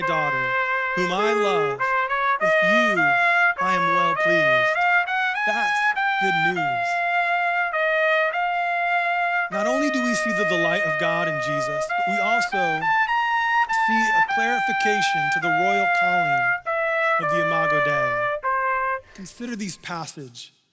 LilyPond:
\new Staff \with { instrumentName = "trumpet" } { \time 4/4 \tempo 4 = 101 c''2 gis'4 c''8 cis''8 | dis''4 f''4 cis''4 dis''4 | f''8 fis''8 gis''4 g''4 f''4~ | f''4 dis''4 f''2 |
dis''1 | f''4 g''8 a''8 ais''4 a''4 | g''2 f''2 | e''4 d''2 c''4 | }